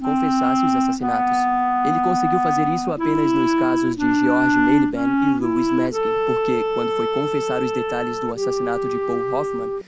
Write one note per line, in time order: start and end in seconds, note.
0.00 0.98 C4
0.99 2.96 B3
2.96 3.95 E4
3.96 4.92 D4
4.92 5.39 C#4
5.39 5.88 E4
5.91 8.34 A4
8.34 9.81 G4